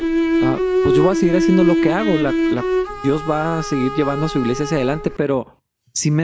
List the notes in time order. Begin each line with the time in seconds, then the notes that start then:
0.00 E4
0.55 F#4
1.11 E4
1.97 D#4
2.28 E4
2.57 F#4
2.85 G#4